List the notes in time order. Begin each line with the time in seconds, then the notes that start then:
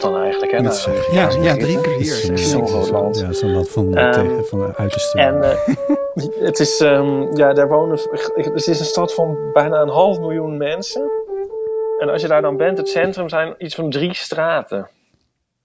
0.00 G4
0.81 C5
1.61 B4
2.06 A4
3.28 G4
3.70 A4
4.51 B4
4.73 C#5
4.91 D5
5.73 C#5
6.19 A4
10.68 A#4
10.90 A4
11.27 G4
11.49 A4
12.35 G4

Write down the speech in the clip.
dan eigenlijk. Hè? Nou, ja, ja, drie kwartier. Dat is zo'n groot land. Ja, zo'n land van, Ehm, tegen- van de uiterste. En eh, het is, ehm, ja, daar wonen, het is een stad van bijna een half miljoen mensen. En als je daar dan bent, het centrum zijn iets van drie straten.